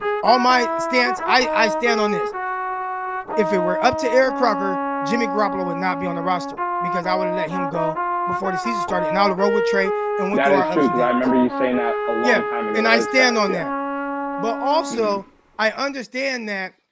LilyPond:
\new Staff \with { instrumentName = "trombone" } { \time 4/4 \tempo 4 = 128 gis'8 fis'8 e'4~ e'16 fis'16 e'16 fis'16 dis'4 | gis'4 fis'2 dis'4~ | dis'4 cis'2.~ | cis'2 f'4 dis'4 |
cis'8 dis'8 f'4 fis'8 f'8 dis'4 | ais'4 gis'4 cis'8 dis'8 f'4 | dis'8 cis'8 gis'2.~ | gis'4 cis'2. | }